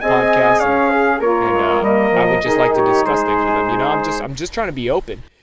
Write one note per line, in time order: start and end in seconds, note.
0.00 0.61 C4
0.00 1.22 G#4
0.00 0.59 D#5
0.00 0.59 G#5
0.59 1.20 C#4
0.59 0.89 C#5
0.59 1.20 F5
0.89 1.19 G#4
1.19 1.50 A#3
1.19 1.81 F4
1.19 2.42 A#4
1.19 1.82 C#5
1.53 1.80 G#3
1.80 2.11 G3
1.80 2.42 A#3
1.80 2.75 D#5
2.11 2.41 F3
2.43 3.05 D#3
2.43 4.27 D#4
2.43 2.74 G#4
2.74 3.05 G4
2.74 3.05 C#5
3.05 4.28 G#3
3.05 4.28 G#4
3.05 4.28 C5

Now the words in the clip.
podcast and and um, I would just like to discuss things with them. You know, I'm just I'm just trying to be open.